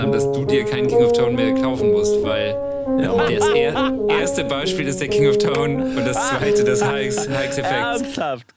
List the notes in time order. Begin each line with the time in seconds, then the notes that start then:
0.00 C#3
0.46 G#3
0.91 A#3
1.32 C4
1.77 G#3
2.23 C#4
2.85 C4
3.08 A#3
3.31 G#3
3.51 A#3
3.75 C4
3.97 G#3
4.18 C#4
4.63 F#3
5.08 G#3
5.51 A#3
5.74 C4
5.94 C#4
6.40 G#3
7.28 C#4